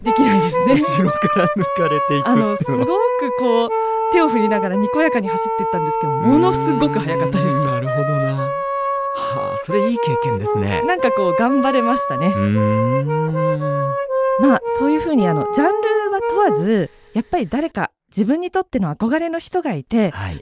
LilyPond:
\new Staff \with { instrumentName = "saxophone" } { \time 4/4 \tempo 4 = 115 a'4 b'8 cis''8 d''4 cis''4~ | cis''4 b'2 a'4~ | a'4 b'4 a'2~ | a'4. b'8 cis''4 dis''4 |
cis''2~ cis''8 c''8 ais'4 | gis'8 ais'8 c''4 cis''2 | c''4 ais'8 c''8 cis''4 c''4 | ais'4 gis'2 ais'8 gis'8 | }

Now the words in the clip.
できないですね。後ろから抜かれていく。あの、すごくこう、手を振りながらにこやかに走っていったんですけど、ものすごく速かったです。なるほどな。はあ、それいい経験ですね。なんかこう、頑張れましたねうー。ん。まあ、そういうふうに、あの、ジャンルは問わず、やっぱり誰か自分にとっての憧れの人がいて、はい。